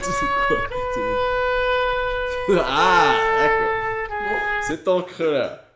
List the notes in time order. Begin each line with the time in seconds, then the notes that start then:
0.00 C#5
0.70 B4
2.76 A4
4.09 G#4